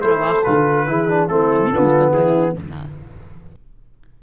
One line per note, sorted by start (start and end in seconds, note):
0.00 0.45 A3
0.00 0.42 E4
0.00 0.86 A4
0.00 0.43 C5
0.43 0.87 D3
0.43 0.87 F4
0.43 1.28 B4
0.87 1.28 E3
0.87 1.08 E4
0.87 1.30 G#4
1.08 1.29 D4
1.28 1.70 A3
1.28 1.71 C4
1.28 1.71 E4
1.28 2.12 A4
1.71 2.11 D3
1.71 2.56 B3
1.71 2.12 F4
2.11 2.54 E3
2.11 2.54 E4
2.11 2.55 G#4